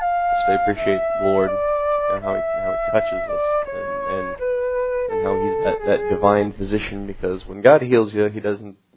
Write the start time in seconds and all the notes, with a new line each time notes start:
0.00 F5
0.75 E5
1.46 D5
2.21 E5
3.28 D5
3.65 C#5
4.39 B4
5.08 A4
5.79 G#4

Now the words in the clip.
just I appreciate the Lord, you know, how he, how he touches us and, and, and how he's that, that divine physician because when God heals you, he doesn't,